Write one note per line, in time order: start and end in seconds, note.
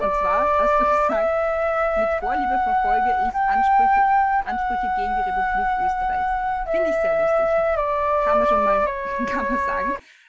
0.00 1.09 D5
1.09 2.20 E5
2.20 3.31 F#5
3.33 4.44 G5
4.44 6.66 F#5
6.66 7.76 E5
7.76 8.86 D5
8.86 9.97 C#5